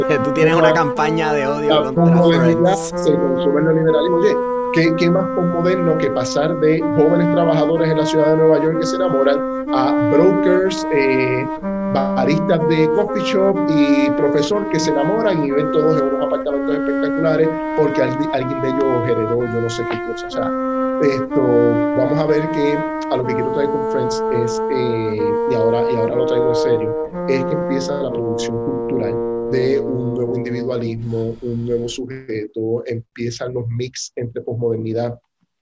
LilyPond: \new Staff \with { instrumentName = "bassoon" } { \time 4/4 \tempo 4 = 62 c'8 b8 a4 e4 f4 | b4 c'2 d'4 | dis'4 c'4 d'4 dis'4 | g4 ais8 c'8 d'4 dis'4 |
c'4 cis'4 dis'4 e'4 | f'4 c'4 d'4 dis'4 | a2 ais4 dis4 | f4 ais,2. | }